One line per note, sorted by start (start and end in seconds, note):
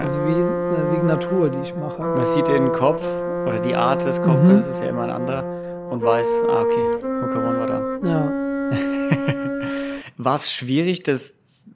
0.00 1.98 F3
1.99 2.99 E3
2.99 5.99 F3
5.99 6.99 A#3
7.00 7.99 C4
7.99 9.99 C#4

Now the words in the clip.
Also wie eine Signatur, die ich mache. Man sieht den Kopf oder die Art des Kopfes, mhm. ist ja immer ein anderer und weiß, ah, okay, Hooker One war da. Ja. war es schwierig, das,